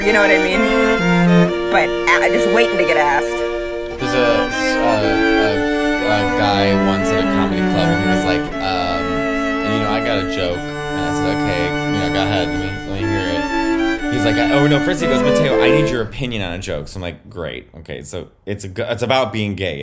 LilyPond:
<<
  \new Staff \with { instrumentName = "violin" } { \time 4/4 \tempo 4 = 120 g''4 f''4. dis''8 d''4~ | d''1 | g''4.~ g''16 a''16 g''4 fis''4~ | fis''4 e''2 fis''4~ |
fis''4 e''2.~ | e''4 fis''2.~ | fis''2 a''4. g''8 | fis''2 e''8 d''8 c''4 | }
  \new Staff \with { instrumentName = "violin" } { \time 4/4 ais'4 c''4 ais'8 a'8 ais'4~ | ais'1 | d''4 c''8 ais'8 a'2 | b'2 a'2~ |
a'1~ | a'1~ | a'1~ | a'2 b'4 a'4 | }
  \new Staff \with { instrumentName = "viola" } { \time 4/4 dis'4 c'4 f'2~ | f'1 | d'4 dis'4 e'4 d'4~ | d'2 cis'4 d'4~ |
d'4 cis'2.~ | cis'4 d'2.~ | d'2 e'8 d'8 e'4 | d'2 b4 e'4 | }
  \new Staff \with { instrumentName = "cello" } { \time 4/4 dis'8 d'8 a4 f4 ais4~ | ais1 | b4 c'4 cis'4 d'4 | b4 g4 a8 g8 fis8 e8 |
fis8 d8 a2.~ | a4 d2.~ | d2 cis'2 | d'2 gis4 a4 | }
>>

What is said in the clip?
You know what I mean? but uh, just waiting to get asked. There's a a guy once at a comedy club, and he was like, um, you know, I got a joke, and I said, okay, you know, go ahead, let me let me hear it. He's like, oh no, first he goes, Matteo, I need your opinion on a joke. So I'm like, great, okay, so it's a, it's about being gay.